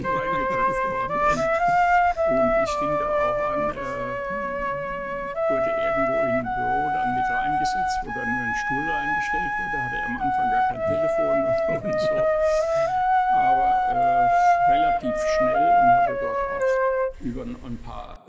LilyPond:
\new Staff \with { instrumentName = "flute" } { \time 4/4 \tempo 4 = 112 c''2 d''8 e''8 f''4 | e''4 d''2 cis''4~ | cis''2 e''2 | fis''2. gis''4~ |
gis''2. fis''4 | e''2 dis''4. e''8 | fis''2 f''2 | dis''4 f''4 cis''4 c''4 | }